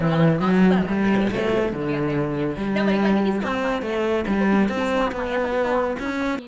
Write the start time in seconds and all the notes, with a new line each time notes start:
0.00 E3
0.39 F#3
0.88 G3
1.31 A3
1.72 D3
2.56 G3
3.43 C4
3.82 A3
4.27 G3
4.68 C4
5.11 B3
5.99 C#4